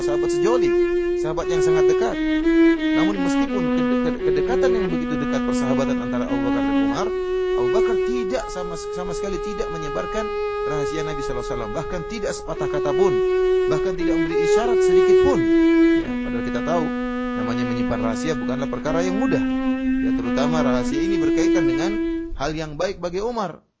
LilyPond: \new Staff \with { instrumentName = "viola" } { \time 4/4 \tempo 4 = 86 f'2 fis'4 dis'8 e'8 | dis'8 cis'8 b4 fis4 b4~ | b4 cis'4 fis'2 | gis'1~ |
gis'2 fis'2 | e'8 gis'8 fis'4 e'4 b4~ | b2. c'4~ | c'4 b4 e'2 | }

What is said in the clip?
sahabat sejoli, sahabat yang sangat dekat. Namun meskipun kedekatan yang begitu dekat persahabatan antara Abu Bakar dan Umar, Abu Bakar tidak sama sama sekali tidak menyebarkan rahasia Nabi Sallallahu Alaihi Wasallam, bahkan tidak sepatah kata pun, bahkan tidak memberi isyarat sedikit pun. Ya, padahal kita tahu namanya menyimpan rahasia bukanlah perkara yang mudah. Ya, terutama rahasia ini berkaitan dengan hal yang baik bagi Umar,